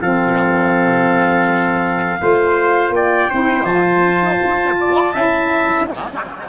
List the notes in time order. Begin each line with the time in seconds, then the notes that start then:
0.00 F3 C4 A4 F5
2.19 A3 F4 C5
2.90 A#3 D5 G5
3.30 C4 E4 C5
3.63 F3 F4 A5
4.42 F4
4.80 D5
5.13 C#4 E4 E5